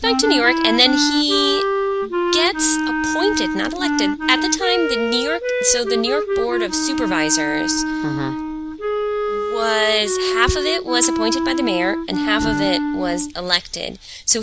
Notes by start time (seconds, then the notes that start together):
0.02 C4
0.21 D4
0.42 E4
0.82 D4
1.27 G4
2.09 F4
2.51 D#4
3.76 D4
4.16 D#4
4.59 A#4
5.41 B4
5.83 G4
6.03 G#4
6.26 G4
6.47 F4
6.67 D#4
8.78 G#4
10.01 F#4
10.84 E4
12.07 D4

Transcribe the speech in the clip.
back to New York and then he gets appointed, not elected, at the time the New York, so the New York Board of Supervisors Mhm. Was, half of it was appointed by the mayor and half of it was elected. So